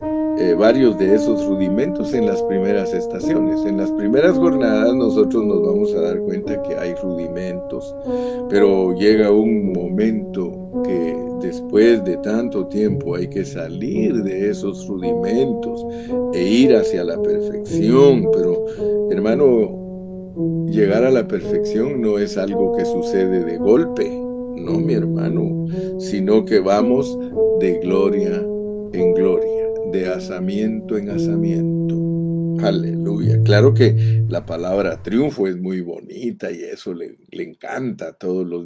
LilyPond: \new Staff \with { instrumentName = "tuba" } { \time 4/4 \tempo 4 = 56 dis'4 d'4 ais4 dis'4 | c'4 gis4 cis'4. b8 | ais8 gis8 fis4 b4 cis'4 | cis4 fis4 ais4 b8 a8 |
gis8 e8 a8 gis8 fis4 e8 fis8 | gis4 ais4 b4 e4 | fis4 b8 a8 gis4 a4 | fis4 e2 a,4 | }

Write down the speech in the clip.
eh, varios de esos rudimentos en las primeras estaciones. En las primeras jornadas nosotros nos vamos a dar cuenta que hay rudimentos, pero llega un momento que después de tanto tiempo hay que salir de esos rudimentos e ir hacia la perfección, pero Hermano, llegar a la perfección no es algo que sucede de golpe, no, mi hermano, sino que vamos de gloria en gloria, de asamiento en asamiento. Aleluya. Claro que la palabra triunfo es muy bonita y eso le, encanta a todos los